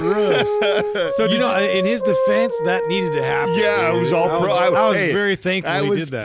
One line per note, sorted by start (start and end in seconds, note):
0.00 0.99 G#4
1.01 1.99 C#5
1.99 2.49 C5
2.49 4.47 A#4
4.47 4.97 C5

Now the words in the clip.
gross. So you did know, in his defense, that needed to happen. Yeah, I was all I pro. Was, I, I was hey, very thankful I he was did that.